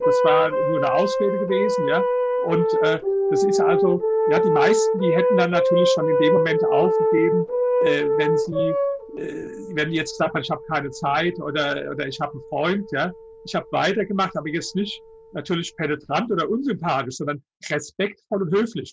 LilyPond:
\new Staff \with { instrumentName = "horn" } { \time 4/4 \tempo 4 = 120 b'4 c''2 b'4~ | b'4 a'4 g'2 | a'2 b'4 c''4 | b'4 a'2 b'4 |
a'4 cis''4 a'2~ | a'1~ | a'1~ | a'1 | }